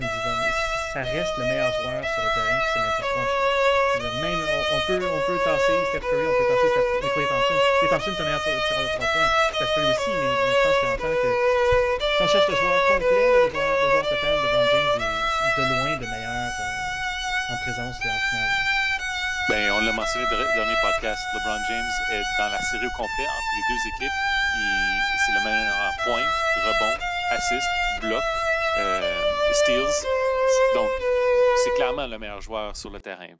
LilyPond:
\new Staff \with { instrumentName = "violin" } { \time 4/4 \tempo 4 = 60 e''4 dis''4 e''4 cis''4 | dis''4 cis''4 b'4 cis''4 | dis''4 e''8 dis''8 cis''4 b'4 | d''8 cis''8 b'8 cis''8 d''4 e''4 |
fis''2 g''4 fis''4 | e''4 fis''2 a''4 | g''2 e''4 f''4 | e''4 d''4 c''4 b'4 | }